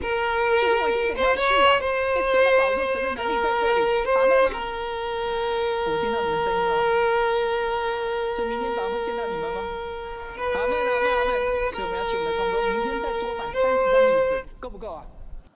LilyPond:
\new Staff \with { instrumentName = "violin" } { \time 4/4 \tempo 4 = 133 ais'2~ ais'8 c''8 cis''4 | c''2. ais'4~ | ais'4 c''4 ais'2~ | ais'1~ |
ais'1~ | ais'2. b'4~ | b'2 ais'2~ | ais'2 c''2 | }